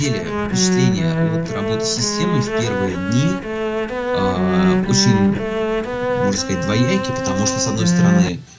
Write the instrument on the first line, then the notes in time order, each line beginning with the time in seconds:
cello
0.02 A3
0.25 G#3
0.51 F#3
0.96 E3
1.47 A3
2.00 G#3
2.47 A3
2.64 B3
2.93 C#4
3.43 A3
3.89 B3
4.35 F#3
4.84 G3
5.38 A3
5.84 B3
6.36 C4
7.78 F3